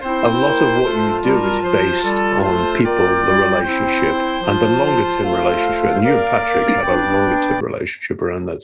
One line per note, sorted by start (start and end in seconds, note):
0.00 0.42 C4
0.00 0.83 E4
0.00 1.20 C5
0.00 0.83 G5
0.43 0.82 A#3
0.82 1.22 A3
0.82 3.63 F4
0.82 2.83 A5
1.22 1.62 G3
1.22 1.63 A#4
1.62 2.02 F3
1.62 2.03 C5
2.03 2.43 G3
2.03 2.42 A4
2.42 2.83 A3
2.42 2.82 C5
2.83 3.24 A#3
2.83 3.63 D5
2.83 4.43 G5
3.26 3.65 G3
3.63 4.40 C4
3.63 4.44 E4
3.63 6.03 C5
4.40 5.20 F3
4.40 6.04 F4
4.40 5.23 A5
5.23 6.02 A3
5.23 6.81 F5
6.02 6.82 A#3
6.02 6.84 A#4
6.02 7.61 D5
6.81 7.61 B3
6.81 7.61 G5
6.88 7.61 D4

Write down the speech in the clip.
A lot of what you do is based on people, the relationship, and the longer term relationship. And you and Patrick have a longer term relationship around that.